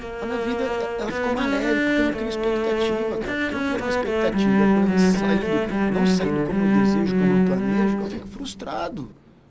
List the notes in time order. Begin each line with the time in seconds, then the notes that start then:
0.00 A#3
1.10 B3
1.37 C#4
1.62 D4
2.13 A3
3.27 D4
3.52 C#4
3.79 B3
4.05 A3
4.33 G3
4.87 F#3
5.16 G3
5.42 A3
5.70 G3
5.92 F#3
6.23 D3
6.51 G3
7.05 F#3
7.57 G3